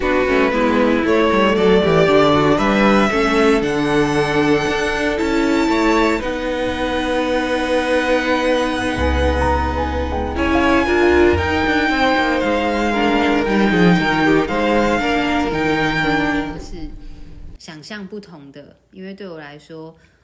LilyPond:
<<
  \new Staff \with { instrumentName = "violin" } { \time 4/4 \tempo 4 = 116 b'2 cis''4 d''4~ | d''4 e''2 fis''4~ | fis''2 a''2 | fis''1~ |
fis''1 | gis''2 g''2 | f''2 g''2 | f''2 g''2 | }
  \new Staff \with { instrumentName = "violin" } { \time 4/4 fis'4 e'2 a'8 g'8~ | g'8 fis'8 b'4 a'2~ | a'2. cis''4 | b'1~ |
b'1 | cis''4 ais'2 c''4~ | c''4 ais'4. gis'8 ais'8 g'8 | c''4 ais'2. | }
  \new Staff \with { instrumentName = "viola" } { \time 4/4 d'8 cis'8 b4 a2 | d'2 cis'4 d'4~ | d'2 e'2 | dis'1~ |
dis'1 | e'4 f'4 dis'2~ | dis'4 d'4 dis'2~ | dis'4 d'4 dis'4 d'4 | }
  \new Staff \with { instrumentName = "cello" } { \time 4/4 b8 a8 gis4 a8 g8 fis8 e8 | d4 g4 a4 d4~ | d4 d'4 cis'4 a4 | b1~ |
b1 | cis'4 d'4 dis'8 d'8 c'8 ais8 | gis2 g8 f8 dis4 | gis4 ais4 dis2 | }
>>